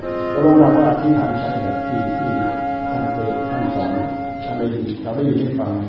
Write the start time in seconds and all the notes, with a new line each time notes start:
0.00 C4 F4 G#4 D#5
0.48 D#4
0.94 C#4 F5
2.82 C#3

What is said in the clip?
ตกลงเราว่าอธิษฐานใช้แบบที่ที่ท่านเคยท่านสอนท่านได้ยินเราได้ยินได้ฟัง